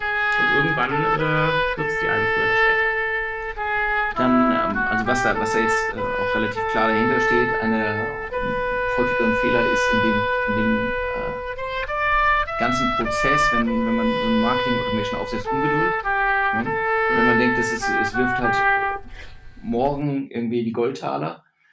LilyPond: \new Staff \with { instrumentName = "oboe" } { \time 4/4 \tempo 4 = 101 gis'4. a'8 b'4 a'4~ | a'2 gis'4 e'4 | fis'8 g'8 a'4 b'4 a'4~ | a'2 b'2~ |
b'2.~ b'8 c''8 | d''4 e''4 d''4 b'4~ | b'2 a'4 g'4 | a'2 g'8 fis'8 g'4 | }